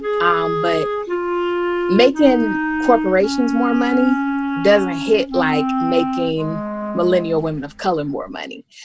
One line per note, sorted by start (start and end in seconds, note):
0.00 1.05 G#4
1.07 2.11 F4
2.11 3.17 D#4
3.19 5.28 C#4
5.28 6.33 C4
6.33 7.39 G#3